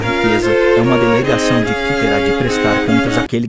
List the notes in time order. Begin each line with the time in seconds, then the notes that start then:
0.00 C#4 F4 A#4 F5
0.22 D#4
0.42 F4 A4 C5
0.82 A#3 A#4 C#5
1.21 C4 D#4 G#4 D#5
1.63 C#4 F5
2.44 C4 D#4 F#5
2.86 C#4 F5
3.06 D#4 F#5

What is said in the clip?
riqueza, é uma delegação de que terá de prestar contas àquele